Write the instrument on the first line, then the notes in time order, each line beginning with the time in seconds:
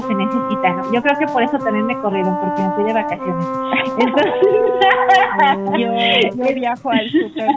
trombone
0.00 C4
1.01 D4
1.56 C4
2.11 D4
3.17 C4
4.25 B3
5.30 G3